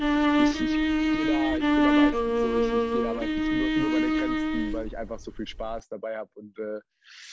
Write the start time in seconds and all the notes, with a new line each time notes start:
0.00 D4
0.54 D#4
1.60 D4
2.12 A#3
3.21 D#4